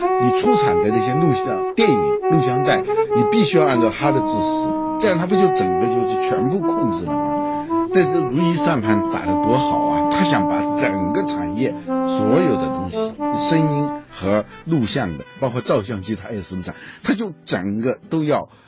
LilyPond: \new Staff \with { instrumentName = "saxophone" } { \time 4/4 \tempo 4 = 137 fis'4 gis'4 fis'2 | gis'4 fis'4. gis'16 a'16 gis'4 | fis'8 e'8 dis'2. | fis'2. e'4 |
d'4. e'8 fis'4 e'8 d'8 | e'4 d'2.~ | d'2. c'4~ | c'4. a8 d'2 | }